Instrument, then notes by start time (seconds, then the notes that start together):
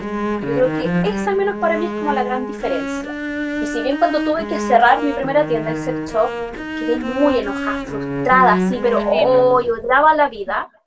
cello
0.00 G#3
0.42 C#3
0.63 D#3
0.84 F3
1.07 G3
1.28 G#3
2.61 C#4
3.04 D4
3.90 D#4
4.38 G#3
4.80 A#3
5.23 D#3
6.09 A#3
6.57 D#4
7.01 C4
7.43 C#4
7.88 C#3
8.29 F#3
8.74 G#3
9.20 C#3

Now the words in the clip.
Y yo creo que esa al menos para mí es como la gran diferencia. Y si bien cuando tuve que cerrar mi primera tienda, el sex shop, quedé muy enojada, frustrada, así, pero hoy odiaba la vida,